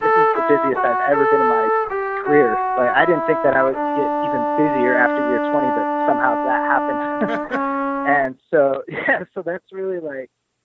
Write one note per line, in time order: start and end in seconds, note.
0.01 0.34 A4
0.34 0.72 E4
0.75 1.12 F#4
1.12 1.87 A4
1.90 2.25 G4
2.25 2.97 F#4
2.97 3.72 E4
3.73 7.48 D4
7.49 8.24 C#4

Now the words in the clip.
This is the busiest I've ever been in my career. Like I didn't think that I would get even busier after year 20, but somehow that happened. and so yeah, so that's really like